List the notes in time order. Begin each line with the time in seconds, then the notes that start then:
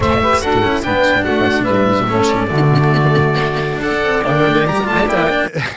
0.00 A3 A4 C5 E5
0.21 G4 B4
0.41 D4 F#4 A4 F#5
0.62 C#4 E4
0.82 B3 D4 B4 G5
1.22 A3 F#4 F#5
1.63 G3 B4 E5
2.09 A3 C#4 A4
2.28 D5
2.47 D3 A3 F#4
3.73 D4
3.80 A4 D5 F#5
4.03 C4
4.23 A#3 D4 G5
4.46 A3
4.66 G3 G4 A#5
4.83 A3 F4 A5
5.07 A#3 E4 G5
5.29 D4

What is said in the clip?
textet sie zu, weißt du, so wie so ein Maschinengewehr. und du denkst, Alter,